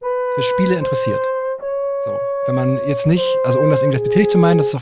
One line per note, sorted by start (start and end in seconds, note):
0.01 0.80 B4
0.80 1.59 C5
1.59 3.16 C#5
3.16 3.93 C5
3.93 4.72 G#4